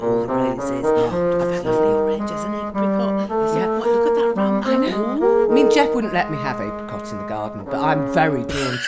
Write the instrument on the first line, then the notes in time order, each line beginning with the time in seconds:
bassoon
0.00 A#2
0.27 C3
0.57 C#3
0.82 D#3
1.09 F3
1.63 D#3
2.18 G#3
2.73 G3
3.28 A3
3.82 A#3
4.35 G3
4.64 C4
4.90 G#3
5.20 A#3
5.47 D#3
6.00 G#3
7.65 C#3